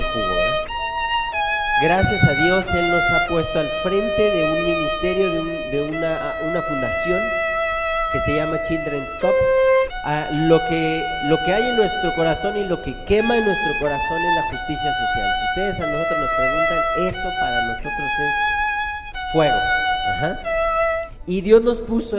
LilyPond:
\new Staff \with { instrumentName = "violin" } { \time 4/4 \tempo 4 = 91 dis''4 ais''4 gis''4 fis''4 | f''4 dis''2.~ | dis''4 e''2.~ | e''2 c''4 fis''4~ |
fis''1 | gis''4 a''4 fis''2 | e''2 fis''4 gis''4~ | gis''4 fis''2 e''4 | }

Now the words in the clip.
el jugo, ¿verdad? Gracias a Dios, Él nos ha puesto al frente de un ministerio, de, una, una, fundación que se llama Children's Cup. Lo, que, lo que hay en nuestro corazón y lo que quema en nuestro corazón es la justicia social. Si ustedes a nosotros nos preguntan, eso para nosotros es fuego. Y Dios nos puso